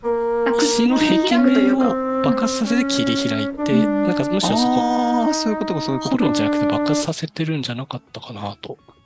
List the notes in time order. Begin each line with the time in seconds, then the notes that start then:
0.02 A#3
0.88 D#4
1.34 C#4
1.77 C4
2.64 C#4
3.57 D4
4.42 D#4
6.18 D4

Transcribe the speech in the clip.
石の壁切り開くという面をか。爆発させて切り開いて、うん。なんかむしろそこ、ああそういうことかそういうことか。掘るんじゃなくて爆発させてるんじゃなかったかなと。